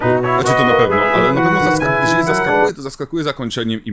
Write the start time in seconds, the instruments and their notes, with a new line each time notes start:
0.00 tuba B2, trombone D#4, horn F#4, trumpet B4
0.22 trombone E4, trumpet C#5
0.44 tuba B3, trombone F#4, horn B4, trumpet D#5
0.69 tuba A#3
0.87 tuba G#3, trombone G#4, trumpet E5
1.13 tuba F#3
1.34 tuba E3, trombone F#4, trumpet F#5
1.59 tuba D#3
1.79 tuba C#3, trombone E4, trumpet G#5
2.03 tuba E3
2.25 tuba F#3, horn A#4, trumpet F#5
2.47 tuba G#3, trombone D4, horn B4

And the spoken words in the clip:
Znaczy to na pewno, ale on na pewno zaskakuje, jeżeli zaskakuje, to zaskakuje zakończeniem i